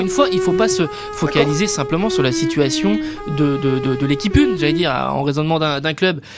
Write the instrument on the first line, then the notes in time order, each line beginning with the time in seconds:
viola
0.00 F#4
0.84 G#4
1.99 F#4
2.28 E4
2.57 D#4
3.16 G#4
4.30 F#4
4.58 E4